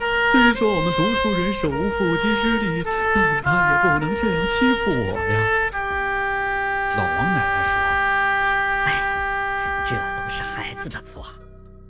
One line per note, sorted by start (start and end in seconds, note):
0.00 0.54 A#4
0.54 1.68 C5
1.70 2.84 A#4
2.84 3.41 A4
3.43 3.99 F4
3.99 5.14 A#4
5.14 5.71 A4
5.72 10.86 G4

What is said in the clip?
虽说我们读书人手无缚鸡之力，但他也不能这样欺负我呀。老王奶奶说：“哎，这都是孩子的错。